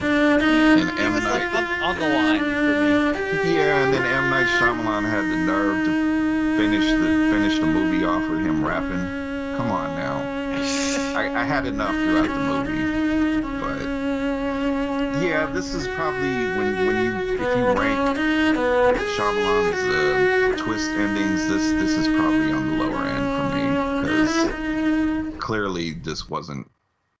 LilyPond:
\new Staff \with { instrumentName = "cello" } { \time 4/4 \tempo 4 = 76 d'8 dis'8 f'4. dis'8 d'4 | g'4 f'4 dis'2~ | dis'2. cis'4~ | cis'2. dis'8 cis'8 |
dis'4 cis'2. | fis'2 b8 cis'8 dis'8 b8 | gis'4 fis'4 dis'2~ | dis'4 cis'4. dis'16 e'16 dis'4 | }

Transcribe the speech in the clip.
And he M Night, like on, on the line for me. yeah, and then M Night Shyamalan had the nerve to finish the finish the movie off with him rapping. Come on now, I, I had enough throughout the movie, but yeah, this is probably when when you if you rank Shyamalan's uh, twist endings, this this is probably on the lower end for me because clearly this wasn't